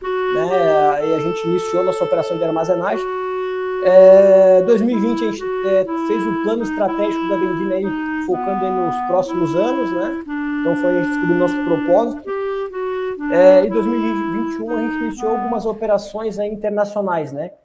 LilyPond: \new Staff \with { instrumentName = "clarinet" } { \time 4/4 \tempo 4 = 123 fis'4 g'4 a'2~ | a'2 fis'2~ | fis'2 e'4 fis'4 | e'4. dis'8 e'2 |
dis'4 b2 e'4~ | e'4 d'2.~ | d'4 g'4 fis'4 d'4 | e'2 dis'4 b4 | }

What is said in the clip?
né, e a gente iniciou nossa operação de armazenagem. É, 2020 a gente é, fez o plano estratégico da Bendina aí, focando aí nos próximos anos, né? Então foi a gente descobrir nosso propósito. É, em 2021 a gente iniciou algumas operações aí internacionais, né?